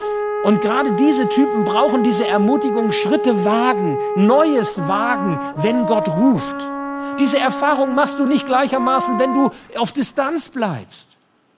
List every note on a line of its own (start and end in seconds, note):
0.00 4.74 G#4
4.76 5.55 C#4
5.55 6.34 D#4
6.36 8.73 C#4
8.74 9.53 F4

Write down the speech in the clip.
Und gerade diese Typen brauchen diese Ermutigung, Schritte wagen, Neues wagen, wenn Gott ruft. Diese Erfahrung machst du nicht gleichermaßen, wenn du auf Distanz bleibst.